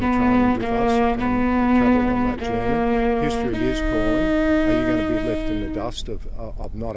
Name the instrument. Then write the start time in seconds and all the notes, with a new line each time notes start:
viola
0.00 B3
0.61 A#3
1.19 B3
2.40 A#3
3.52 D#4